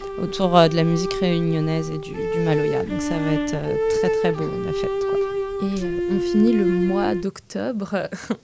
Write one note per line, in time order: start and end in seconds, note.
0.00 2.14 G4
2.14 2.86 A4
2.88 3.61 D4
3.64 4.34 A4
4.34 5.79 G4
5.79 7.24 F4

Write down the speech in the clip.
autour euh, de la musique réunionnaise et du, du Maloya. Donc ça va être euh, très très beau la fête quoi. Et euh, on finit le mois d'octobre